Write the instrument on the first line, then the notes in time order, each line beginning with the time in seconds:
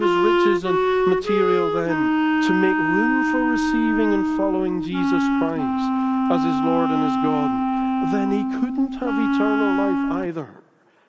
clarinet
0.00 F4
0.61 F#4
1.23 G#4
1.84 D#4
4.90 C#4
5.53 C4
9.02 C#4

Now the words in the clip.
his riches and material then to make room for receiving and following Jesus Christ as his Lord and his God, then he couldn't have eternal life either.